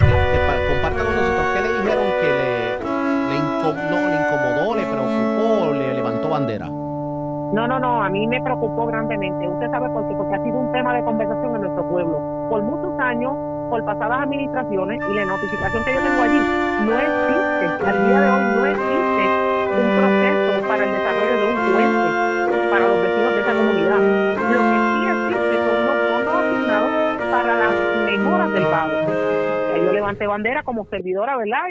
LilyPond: <<
  \new Staff \with { instrumentName = "clarinet" } { \time 4/4 \tempo 4 = 64 d''4 fis''4 d''4 e''4 | fis''4 e''2 fis''4~ | fis''1~ | fis''1 |
a''2 g''4 f''4 | dis''4 d''4 dis''4 f''4 | d''4. dis''8 f''4 d''4 | dis''4 d''4 dis''4 c''4 | }
  \new Staff \with { instrumentName = "trumpet" } { \time 4/4 b'4 cis''4 b'4 a'4~ | a'1~ | a'1~ | a'1 |
d''2. b'4 | c''4 b'4 c''2 | ais'2 c''4 ais'4~ | ais'8 a'8 ais'2 gis'4 | }
  \new Staff \with { instrumentName = "horn" } { \time 4/4 fis'2. e'4 | d'4 cis'2 d'4~ | d'1~ | d'1~ |
d'4 f'4 d'4 g'4~ | g'2. f'4~ | f'4 g'4 f'2 | dis'4 f'4 dis'2 | }
  \new Staff \with { instrumentName = "double bass" } { \time 4/4 b4 ais4 b4 cis'4 | d'4 a2 d4~ | d1~ | d1~ |
d4 d'4 b4 g4 | c'4 g4 c'8 ais8 a4 | ais4 a8 g8 a4 ais4 | c'4 ais8 gis8 g8 dis8 gis4 | }
>>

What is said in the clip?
Que, que comparta con nosotros. ¿Qué le dijeron que le le, no, le incomodó, le preocupó, le levantó bandera? No, no, no, a mí me preocupó grandemente. Usted sabe por qué, porque ha sido un tema de conversación en nuestro pueblo. Por muchos años, por pasadas administraciones y la notificación que yo tengo allí, no existe, al día de hoy no existe un proceso para el desarrollo de un puente para los vecinos de esa comunidad. Lo que sí existe son unos fondos asignados para las mejoras del vado. Ya yo levanté bandera como servidora, ¿verdad?